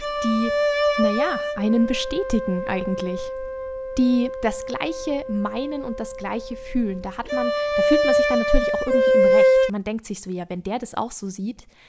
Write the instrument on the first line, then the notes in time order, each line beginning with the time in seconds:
violin
0.00 D5
1.57 C5
7.28 D5
8.89 C5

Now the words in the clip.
die, naja, einen bestätigen eigentlich die das Gleiche meinen und das Gleiche fühlen. Da hat man, da fühlt man sich dann natürlich auch irgendwie im Recht. Man denkt sich so, ja, wenn der das auch so sieht,